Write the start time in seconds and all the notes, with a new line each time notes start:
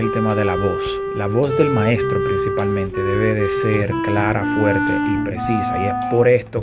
0.00 G4
1.46 A4
1.93 G4
2.89 F#4
3.35 G4
3.87 E4
4.37 D4
5.32 B3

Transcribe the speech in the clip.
el tema de la voz. La voz del maestro principalmente debe de ser clara, fuerte y precisa y es por esto